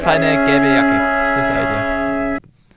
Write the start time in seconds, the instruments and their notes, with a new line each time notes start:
0.00 bassoon C#4, clarinet C#4, oboe G#4, flute E5
0.96 bassoon C#3